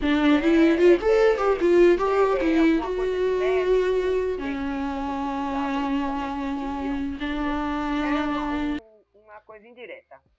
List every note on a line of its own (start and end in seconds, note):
0.02 0.41 D4
0.41 0.77 E4
0.77 0.97 F4
1.01 1.37 A4
1.37 1.57 G4
1.60 1.98 F4
1.98 2.38 G4
2.41 2.81 E4
2.83 4.38 F#4
4.38 7.18 C#4
7.20 8.79 D4